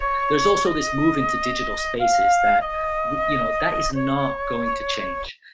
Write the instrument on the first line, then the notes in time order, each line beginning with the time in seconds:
flute
0.00 C#5
0.65 D#5
1.98 F5
2.60 D#5
3.94 C#5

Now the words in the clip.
There's also this move into digital spaces that you know that is not going to change